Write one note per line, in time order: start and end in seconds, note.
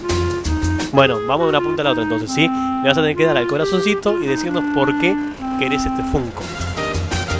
0.00 0.44 F4
0.44 0.88 D#4
0.92 1.36 G#4
1.36 1.55 F#4
1.55 1.78 F4
1.80 2.24 D#4
2.24 3.12 C4
3.12 3.57 F4
3.58 4.02 G4
4.04 4.24 F4
4.24 4.46 D#4
4.46 5.35 D4
5.37 6.26 C4